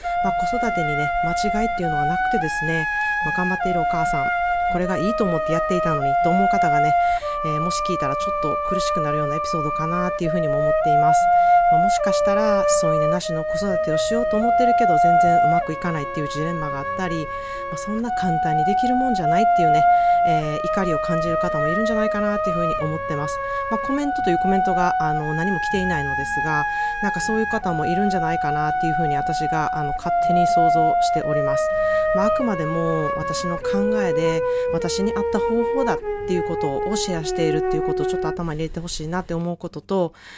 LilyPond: \new Staff \with { instrumentName = "flute" } { \time 4/4 \tempo 4 = 50 f''4. fis''8 gis''4 f''4 | dis''4 f''4 d''2~ | d''8 dis''8 f''4 d''4 dis''4 | f''4 cis''2 fis''4 |
f''4 dis''2 cis''4 | fis''4 gis''2 fis''4~ | fis''4 f''4 dis''4 cis''4 | b'4 ais'4 gis'4 fis'4 | }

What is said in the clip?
まあ子育てにね、間違いっていうのはなくてですね、まあ頑張っているお母さん、これがいいと思ってやっていたのにと思う方がね、えー、もし聞いたらちょっと苦しくなるようなエピソードかなっていうふうにも思っています。まあ、もしかしたら、添い寝なしの子育てをしようと思ってるけど全然うまくいかないっていうジレンマがあったり、まあ、そんな簡単にできるもんじゃないっていうね、えー、怒りを感じる方もいるんじゃないかなっていうふうに思ってます。まあ、コメントというコメントが、あの、何も来ていないのですが、なんかそういう方もいるんじゃないかなっていうふうに私が、あの、勝手に想像しております。まあ、あくまでも私の考えで、私に合った方法だっていうことをシェアしているっていうことをちょっと頭に入れてほしいなって思うことと、